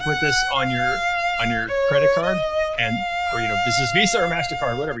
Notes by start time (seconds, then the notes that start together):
0.00 F#5
0.55 F5
1.68 C#5
2.23 D#5
2.77 F5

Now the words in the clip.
put this on your on your credit card? And or you know, this is Visa or Mastercard, whatever.